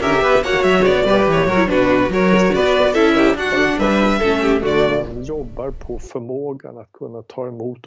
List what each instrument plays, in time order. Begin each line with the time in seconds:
0.00 cello C#4, viola G4, violin A#4 E5
0.22 cello B3, violin B4
0.43 cello A#3, viola F#4, violin C#5 F#5
0.63 cello F#3, violin E5
0.84 cello B3, violin D5
1.04 cello G3, viola G4, violin B4
1.26 cello E3, violin C#5
1.46 cello F#3, viola F#4, violin A#4
1.57 viola E4
1.66 cello B2, viola D4, violin F#4 B4
2.09 cello F#3, viola F#4, violin A#4 C#5
2.54 cello B3, violin B4 D5
2.92 cello C#4, viola E4, violin A4 E5
3.16 violin G4
3.34 cello D4, viola D4, violin F#4 F#5
3.77 cello G3, violin B4 E5
4.18 cello A3, viola C#4, violin A4
4.41 violin G4
4.60 cello D3, viola A3, violin F#4 D5